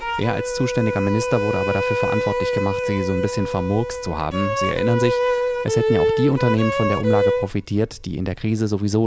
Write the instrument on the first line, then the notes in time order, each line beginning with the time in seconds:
violin
0.00 A#4
0.21 B4
4.31 C#5
4.75 B4
5.65 A4
6.36 B4
6.57 C#5
7.03 B4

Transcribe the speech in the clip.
er als zuständiger Minister wurde aber dafür verantwortlich gemacht, sie so ein bisschen vermurkst zu haben. Sie erinnern sich, es hätten ja auch die Unternehmen von der Umlage profitiert, die in der Krise sowieso